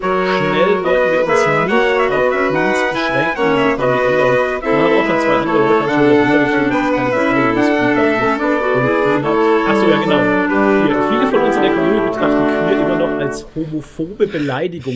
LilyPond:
<<
  \new Staff \with { instrumentName = "trumpet" } { \time 4/4 \tempo 4 = 143 cis''2 dis''4 e''4 | fis''8. e''16 dis''8 e''8 fis''4 gis''4 | fis''8 e''8 dis''2 e''4~ | e''4 cis''4 fis''2 |
g''8 fis''8 e''4 fis''4 e''4 | d''2 cis''2 | d''4 b'4 a'4 g'4~ | g'4 fis'2. | }
  \new Staff \with { instrumentName = "violin" } { \time 4/4 ais'2 b'2 | cis''4 b'2. | cis''4 b'2 a'4 | b'4 a'2. |
b'4. a'2~ a'8~ | a'4 gis'4 a'2~ | a'4 g'4 fis'4 e'4~ | e'4 d'2. | }
  \new Staff \with { instrumentName = "clarinet" } { \time 4/4 fis'2. gis'4 | fis'2. e'4 | cis'4 fis'2 e'4~ | e'2 d'2~ |
d'4 e'4. d'4 cis'8 | d'8 fis'8 e'8 d'8 e'2 | d'2~ d'8 c'8 b4 | a1 | }
  \new Staff \with { instrumentName = "bassoon" } { \time 4/4 fis2 b4 ais8 gis8 | ais4 b8 cis'8 dis'4 e'4 | ais4 b2 c'4 | gis4 a4 d4 d'8 cis'8 |
b4 cis'4 d'4 a4 | b2 a4 g4 | fis4 g4 d4 e8 d8 | cis8 a,8 d2. | }
>>